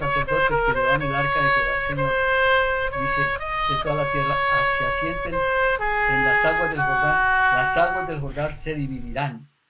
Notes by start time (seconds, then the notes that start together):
0.00 C#5
0.27 C5
0.50 A#4
0.74 C5
0.99 C#5
1.97 C5
2.91 C#5
3.39 D#5
3.85 C#5
5.31 C5
5.79 G#4
6.76 F#4